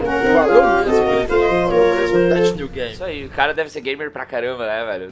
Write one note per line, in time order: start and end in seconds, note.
0.00 0.21 A#3
0.00 0.23 C#4
0.00 0.42 A#4
0.00 0.47 F#5
0.23 0.43 C4
0.23 0.44 D#4
0.42 0.85 C#4
0.42 0.85 F4
0.42 0.63 G#4
0.42 0.85 F5
0.63 0.84 G4
0.85 1.06 C4
0.85 1.26 F#4
0.85 1.06 A4
0.85 1.27 D#5
1.06 1.26 A#3
1.06 1.27 A#4
1.26 1.48 A3
1.26 2.52 F4
1.26 1.71 C5
1.26 1.39 F5
1.40 1.67 D#5
1.48 1.69 F3
1.67 2.11 A#3
1.67 2.34 A#4
1.67 2.09 C#5
2.11 2.53 F3
2.11 2.53 C5
2.35 2.56 A4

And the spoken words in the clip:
Valeu mesmo, gurizinho. Valeu mesmo, That New Game. Isso aí, o cara deve ser gamer pra caramba, né, velho?